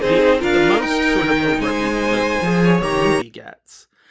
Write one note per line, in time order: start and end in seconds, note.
0.00 0.42 C4
0.00 0.39 D#4
0.00 0.39 G#4
0.00 0.41 C5
0.39 0.78 D4
0.39 0.80 F4
0.39 1.60 A#4
0.39 0.81 F5
0.78 1.19 D#4
0.78 2.42 D#4
0.78 1.60 G5
1.22 1.58 D#3
1.58 2.39 G#3
1.58 2.62 C5
1.58 2.81 G#5
2.41 2.82 F3
2.41 2.82 G#4
2.63 3.22 C#5
2.82 3.22 D#3
2.82 3.22 G4
2.82 3.22 A#5